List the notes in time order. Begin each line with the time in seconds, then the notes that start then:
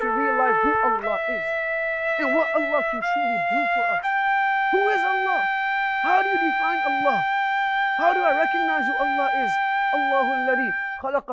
0.00 A4
1.02 E5
3.01 F5
4.02 G5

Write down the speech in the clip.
to realize who Allah is and what Allah can truly do for us. Who is Allah? How do you define Allah? How do I recognize who Allah is? الله الذي خلق